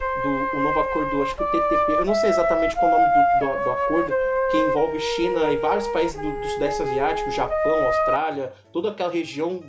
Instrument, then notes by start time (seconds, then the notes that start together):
flute
0.00 C5
1.37 D5
2.06 E5
2.74 F5
3.40 C#5
4.09 C5
4.75 A#4
6.14 G#4
7.48 D#5